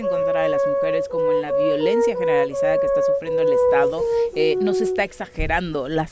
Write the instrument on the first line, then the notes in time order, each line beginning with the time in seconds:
horn
0.00 C#5
1.09 B4
1.46 C#5
1.79 A#4
2.14 B4
2.50 C#5
3.23 B4
3.96 A#4
4.32 F#4